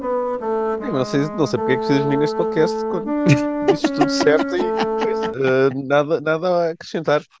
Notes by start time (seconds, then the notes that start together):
0.00 B3
0.40 A3
0.78 G#3
1.54 A3
3.04 D4
3.81 C#4
4.57 A3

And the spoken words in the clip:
É, não sei, não sei porque é que precisas mim neste podcast quando dizes tudo certo e eh, nada, nada a acrescentar.